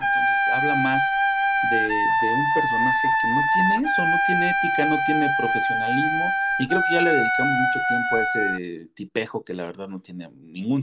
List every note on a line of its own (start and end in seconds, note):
0.00 1.89 G5
1.89 3.79 A5
3.83 6.68 G5
6.68 8.58 F#5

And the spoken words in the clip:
Entonces habla más de, un personaje que no tiene eso, no tiene ética, no tiene profesionalismo, y creo que ya le dedicamos mucho tiempo a ese tipejo que la verdad no tiene ningún